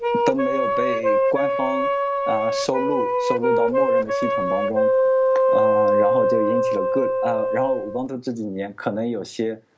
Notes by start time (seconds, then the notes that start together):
0.00 A#4
0.35 C#5
1.01 C5
1.33 C#5
2.72 B4
3.39 A#4
3.71 C5
4.05 C#5
4.72 C5